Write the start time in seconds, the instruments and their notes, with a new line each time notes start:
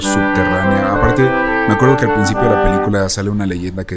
0.00 bassoon G3, clarinet D4, oboe G4, flute B4
0.31 bassoon F#3
0.61 bassoon E3, clarinet C4, flute C5
0.88 bassoon D3, clarinet D4, oboe F#4
1.16 bassoon C3, clarinet E4, oboe G4, flute B4
1.46 flute A4
1.77 bassoon D3, clarinet D4
2.07 oboe F#4
2.19 clarinet C4
2.32 bassoon G2, clarinet B3, oboe D4, flute G4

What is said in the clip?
subterránea, aparte, me acuerdo que al principio de la película sale una leyenda que